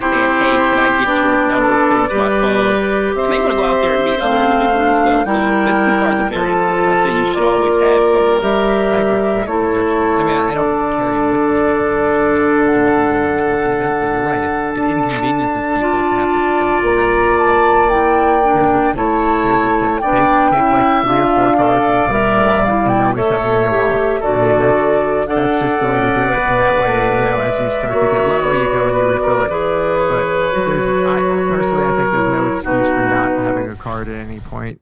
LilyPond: <<
  \new Staff \with { instrumentName = "flute" } { \time 4/4 \tempo 4 = 57 c''4 d''2 e''4 | f''4 g''4 a''4 d''4 | e''4 cis''4 d''2 | fis''2 a''2 |
ais''8 a''8 g''4 a''4 g''4 | f''4 e''8 f''16 g''16 e''4 d''4 | fis''2 e''4 d''4~ | d''8 cis''2~ cis''8 b'4 | }
  \new Staff \with { instrumentName = "oboe" } { \time 4/4 g'4. a'8 b'4 c''4~ | c''4 ais'4 a'4 ais'4~ | ais'4 a'2.~ | a'2. d''4~ |
d''2 cis''4 d''8 e''8~ | e''8 d''4. cis''4 a'4 | d''2~ d''8 cis''4 b'16 ais'16 | b'2 ais'4 fis'4 | }
  \new Staff \with { instrumentName = "clarinet" } { \time 4/4 e'4 d'4 g'2 | c'8 d'8 e'4 f'2 | g'4 e'4 d'2~ | d'2. f'4~ |
f'4 e'8 d'8 e'4 d'8 e'8 | f'8 a'8 ais'8 e'8 a'8 g'8 fis'4 | a'4 b'4. fis'4. | gis'4 fis'4. e'8 dis'4 | }
  \new Staff \with { instrumentName = "bassoon" } { \time 4/4 c'4 b4 g4 c'4 | a4 g4 f4 ais4 | g4 a4 d2~ | d2 d'2 |
ais2 a4 b8 cis'8 | d'4 g4 a4 d4 | d'8 cis'8 b8 a8 gis8 ais8 b4 | e4 fis2 b,4 | }
>>